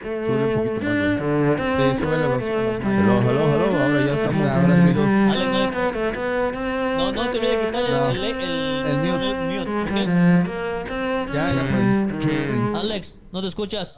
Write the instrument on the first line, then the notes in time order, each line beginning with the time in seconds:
cello
0.03 A3
0.81 D4
1.19 D3
1.57 C4
2.04 B3
2.39 A3
2.83 G3
3.22 A3
3.71 D4
4.10 A3
4.32 G3
4.54 F3
4.94 G3
5.34 C4
5.73 B3
5.93 A3
6.14 B3
6.53 C4
7.16 B3
7.35 A3
7.73 B3
8.16 C4
9.66 G#3
9.89 G3
10.05 F3
10.45 A#3
10.88 C4
11.28 C#4
11.69 G3
12.10 D#3
12.47 G#3